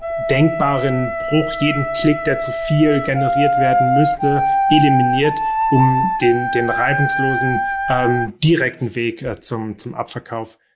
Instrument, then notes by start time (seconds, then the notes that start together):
flute
0.00 E5
3.13 F5
4.18 G5
5.22 A5
6.20 G5